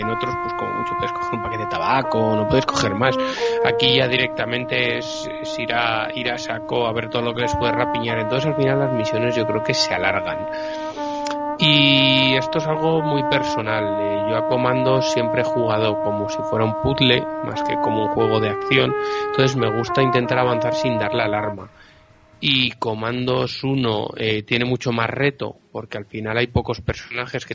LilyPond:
\new Staff \with { instrumentName = "trombone" } { \time 4/4 \tempo 4 = 89 f'2. dis'4 | cis'8 c'8 ais4 dis'2~ | dis'2. d'4 | dis'1~ |
dis'16 d'4 dis'2 d'8.~ | d'16 dis'2.~ dis'8.~ | dis'2 d'4 g'4 | gis'4 g'8 f'8 dis'2 | }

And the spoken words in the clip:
En otros, pues como mucho puedes coger un paquete de tabaco, no puedes coger más. Aquí ya directamente es, ir, a, ir a saco a ver todo lo que les puedes rapiñar. Entonces al final las misiones yo creo que se alargan. Y esto es algo muy personal. Eh, yo a Comando siempre he jugado como si fuera un puzzle, más que como un juego de acción. Entonces me gusta intentar avanzar sin darle alarma y Comandos 1 eh, tiene mucho más reto porque al final hay pocos personajes que